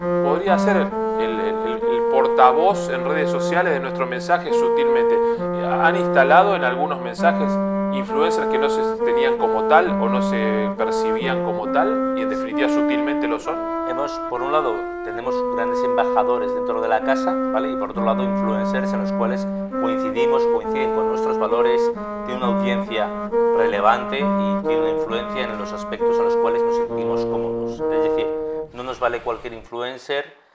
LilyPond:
\new Staff \with { instrumentName = "bassoon" } { \time 4/4 \tempo 4 = 67 f8 g8 a4 ais4 f4~ | f4 ais4 f2 | g4 a4 ais8 a8 g4 | a8 f8 c'4 d'4 e'4 |
f'4 b2 c'4 | g2 c'8 ais8 a4 | ais8 gis8 g8 gis8 ais8 gis8 g8 dis8 | gis4 ais4 ais,4 dis4 | }